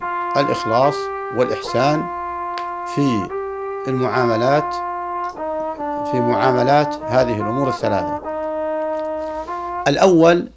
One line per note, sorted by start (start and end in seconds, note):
0.00 0.82 F4
0.82 1.64 G4
1.66 3.29 F4
3.29 4.10 G4
4.10 5.33 F4
5.37 5.77 D#4
5.77 6.99 D4
6.99 7.39 D#4
7.39 7.80 F4
7.80 8.21 D4
8.24 9.47 D#4
9.47 9.86 F4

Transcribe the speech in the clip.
الإخلاص والإحسان في المعاملات في معاملات هذه الأمور الثلاثة. الأول